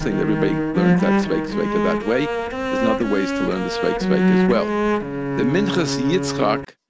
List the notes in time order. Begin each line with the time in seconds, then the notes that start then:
0.00 D#3
0.74 F3
0.99 G3
1.24 D#3
1.51 G#3
2.01 A#3
2.51 C4
3.01 C#4
3.51 A#3
4.00 F#3
4.52 G#3
5.01 C#3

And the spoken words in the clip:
saying that everybody learns that Sveik Sveika that way. There's other ways to learn the Sveik Sveik as well. The Minchas Yitzchak,